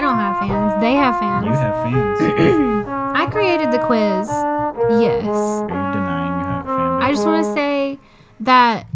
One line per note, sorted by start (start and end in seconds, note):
0.00 0.47 F4
0.52 0.95 D#4
0.95 1.42 F4
1.45 1.92 D#4
1.92 2.85 G#4
2.85 3.32 C#4
3.34 4.27 D#4
4.27 4.74 D4
4.75 5.22 A#3
5.22 5.69 G#3
5.73 6.64 C#4
6.64 7.11 C4
7.13 7.61 G#3